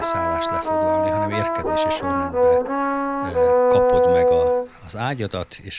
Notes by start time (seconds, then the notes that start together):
0.00 E4
0.65 D#4
1.30 E4
1.66 D#4
2.00 C#4
2.32 B3
2.66 C#4
3.32 B3